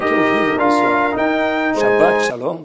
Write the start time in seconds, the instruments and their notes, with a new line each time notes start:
0.00 tuba D#4, trombone G4, horn A#4, trumpet D#5
0.57 tuba D4, trombone F4, trumpet F5
1.12 trombone D#4, tuba D#4, trumpet G5
1.74 tuba G#3, horn C5, trumpet G#5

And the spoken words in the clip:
é que eu vivo, pessoal? Shabbat, Shalom,